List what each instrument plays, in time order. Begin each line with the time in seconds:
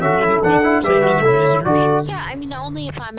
0.00 tuba C#4, trombone F#4, horn A4, trumpet E5
0.22 trombone E4
0.42 tuba D4, trombone D4, trumpet F#5
0.63 trombone E4
0.82 tuba G3, trombone G4, horn B4, trumpet E5
1.02 trombone F#4
1.19 tuba A3, trombone E4, horn C#5
1.64 tuba D3, trombone F#4, horn A4, trumpet D5